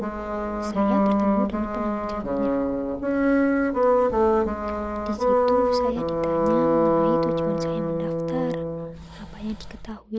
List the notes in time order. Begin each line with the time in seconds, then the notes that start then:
0.00 G#3
0.74 G3
1.52 G#3
2.23 C#3
3.00 C#4
3.73 B3
4.11 A3
4.44 G#3
5.17 B3
5.95 E3